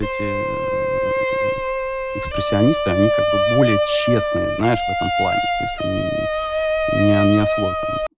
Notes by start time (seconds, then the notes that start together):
0.01 C5
2.31 D5
4.62 F5
5.77 D#5